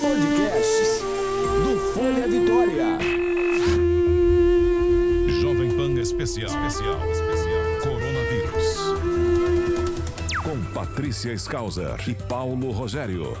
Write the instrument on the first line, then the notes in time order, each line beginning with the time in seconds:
viola
0.00 D4
0.50 A4
0.99 G4
1.97 C4
2.24 F4
2.74 E4
2.99 F4
6.48 D4
6.73 G4
7.00 A4
7.98 A#4
8.52 A4
8.75 G4
9.02 F4